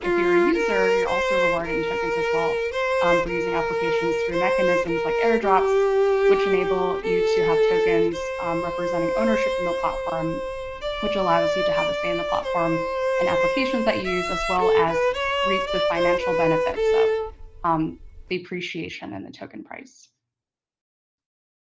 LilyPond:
\new Staff \with { instrumentName = "violin" } { \time 4/4 \tempo 4 = 111 f'4 ais'4 c''4 ais'4~ | ais'4 c''4 ais'2 | c''4 ais'4 g'2~ | g'4 a'2 c''4~ |
c''1 | d''2. c''4~ | c''2 e''4 a'8 b'8 | cis''4 d''8 c''8 b'4 a'4 | }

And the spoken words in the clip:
If you're a user, you're also rewarded in tokens as well um, for using applications through mechanisms like airdrops, which enable you to have tokens um, representing ownership in the platform, which allows you to have a say in the platform and applications that you use, as well as reap the financial benefits of um, the appreciation in the token price.